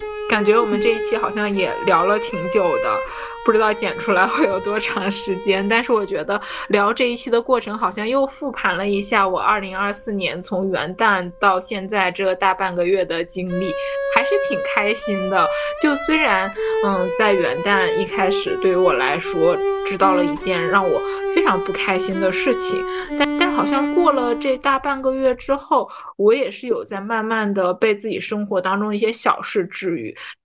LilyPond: \new Staff \with { instrumentName = "violin" } { \time 4/4 \tempo 4 = 78 gis'2 ais'4 c''4 | ais'1 | c''1~ | c''1~ |
c''4. cis''2 d''8~ | d''8 e''4 a'8 b'4 a'8 g'8 | fis'4 g'4 d'8 fis'8 g'4~ | g'8 fis'16 e'16 fis'4 d'2 | }